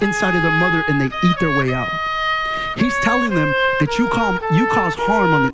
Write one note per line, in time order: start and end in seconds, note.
0.00 1.10 G#4
1.10 1.36 D#5
1.36 1.63 C#5
1.67 2.77 D#5
2.78 3.30 C#5
3.30 3.85 C5
3.87 4.41 A#4
4.41 4.96 A4
4.97 5.50 A#4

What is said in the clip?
inside of their mother and they eat their way out. He's telling them that you, call, you cause harm on the